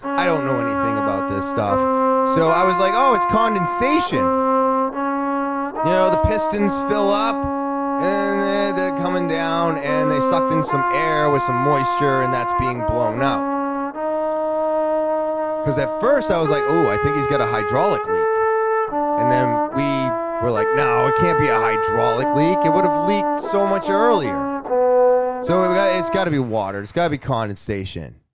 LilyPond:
\new Staff \with { instrumentName = "trombone" } { \time 4/4 \tempo 4 = 73 cis'2 c'4 f'4~ | f'4 c'4 cis'4 dis'4 | cis'1 | c'4 f'2~ f'8 dis'8 |
cis'4 dis'2. | gis'2 a'4 d'4 | e'4 a'2 d'4~ | d'8 e'8 d'8 cis'8 b4 e'4 | }